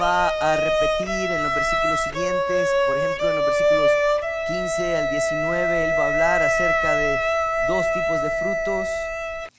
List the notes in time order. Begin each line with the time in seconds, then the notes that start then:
0.00 D#5
1.06 E5
2.13 C#5
3.19 D5
4.22 E5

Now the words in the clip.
va a repetir en los versículos siguientes. Por ejemplo, en los versículos 15 al 19, Él va a hablar acerca de dos tipos de frutos.